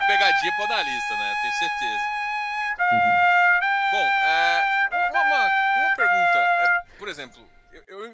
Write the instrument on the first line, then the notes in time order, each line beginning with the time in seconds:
trumpet
0.00 G5
0.41 G#5
2.78 F5
3.61 G5
4.91 F5
5.13 G5
5.98 F5